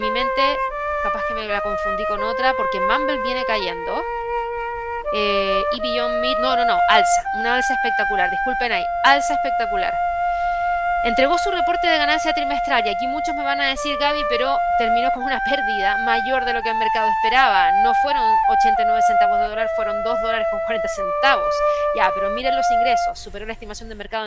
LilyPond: \new Staff \with { instrumentName = "flute" } { \time 4/4 \tempo 4 = 83 c''4 d''4 dis''4 c''4~ | c''4 ais'2 d''4 | dis''4 f''4 g''2 | f''1~ |
f''2. d''4 | f''4 g''2 a''4 | g''4 a''8 g''8 f''4 e''4~ | e''4 d''2 f''4 | }